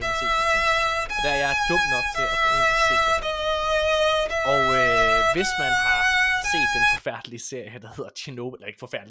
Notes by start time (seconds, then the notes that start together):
0.01 E5
1.09 G#5
2.14 E5
3.21 D#5
4.29 E5
5.37 F#5
6.44 G#5